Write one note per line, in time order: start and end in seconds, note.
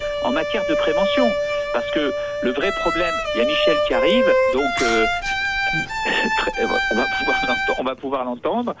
0.00 2.61 D5
2.61 3.24 E5
3.24 3.90 D5
3.91 4.56 C5
4.57 5.21 F5
5.21 5.87 G5
5.88 6.53 A5
6.53 7.80 G5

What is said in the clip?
en matière de prévention. Parce que le vrai problème, il y a Michel qui arrive, donc euh, on va pouvoir l'entendre. On va pouvoir l'entendre.